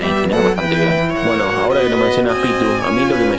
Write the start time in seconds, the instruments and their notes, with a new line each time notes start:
0.00 cello G3, horn B3, viola G4, violin E5
0.30 cello F#3, viola A4, violin F#5
0.55 cello E3, horn E4, viola B4, violin G5
1.09 viola C#5
1.15 cello A#3, violin F#5
1.41 horn F#4
1.69 cello B3, viola B4, violin D#5
2.28 cello C4, viola D#5, violin G#5
2.81 cello C#4, horn F4, viola C#5
3.10 viola B4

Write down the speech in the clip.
la ingeniaron bastante bien. Bueno, ahora que lo mencionas Pitu, a mí lo que me